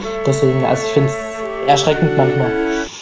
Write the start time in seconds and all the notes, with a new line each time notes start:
0.00 A3 A4 C#5 E5
1.42 G4
1.90 D4 F#4 A4 F#5
2.40 C#4 E4